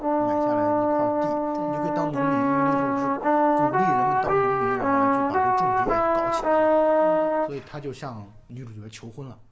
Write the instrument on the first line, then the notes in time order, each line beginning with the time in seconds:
trombone
0.00 D4
2.13 C#4
3.23 D4
3.73 F#4
4.28 G4
4.81 C#4
5.33 F#4
5.88 E4
6.43 D#4